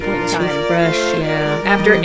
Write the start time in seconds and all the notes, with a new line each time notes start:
0.00 A#2 D4 F4 A#4
0.39 A#3 F4 A#4 D5
0.79 A3 C5 F5
1.21 A#3 A#4 D5
1.43 G#3
1.62 G3 G4 D#5